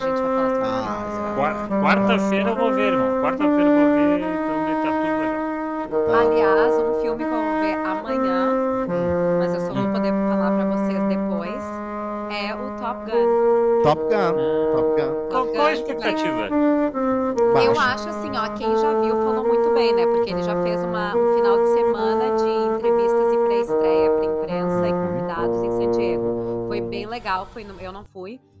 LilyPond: \new Staff \with { instrumentName = "bassoon" } { \time 4/4 \tempo 4 = 71 c'4 gis4 g4 c'4 | d'4 dis'2 dis4~ | dis8 dis'4 c'4 f4 g8~ | g4. gis2 ais8~ |
ais8 dis2~ dis8 dis'8 d'8 | c'8 ais8 gis4 a4 ais4 | f4 ais4 a4 ais4 | dis4 f4 ais,2 | }